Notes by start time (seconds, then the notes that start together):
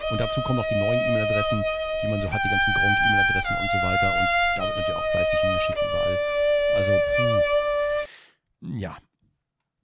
0.00 D#5
2.30 G5
3.44 F5
4.59 D#5
5.75 D5